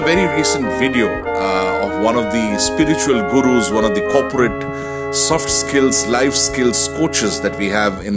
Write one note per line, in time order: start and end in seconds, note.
0.00 0.60 A#3
0.00 0.61 D4
0.00 0.31 A#4
0.00 0.61 F5
0.31 0.62 G#4
0.60 1.22 C4
0.60 0.92 D#4
0.60 0.93 G4
0.60 1.23 D#5
0.92 1.22 D#4
0.92 1.23 G#4
1.22 1.83 A#3
1.22 1.84 D4
1.22 2.46 A#4
1.22 1.86 F5
1.83 2.45 D#4
1.83 3.10 D#4
1.83 2.48 F#5
2.48 3.08 C4
2.48 8.03 G#4
2.48 3.11 G#5
3.08 3.69 C#4
3.08 4.03 C#4
3.08 3.71 F5
3.70 4.32 G#3
3.70 4.31 D#5
4.03 4.32 C4
4.31 8.03 C#3
4.31 8.03 C#4
4.31 8.02 E5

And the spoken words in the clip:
very recent video uh, of one of the spiritual gurus, one of the corporate soft skills, life skills coaches that we have in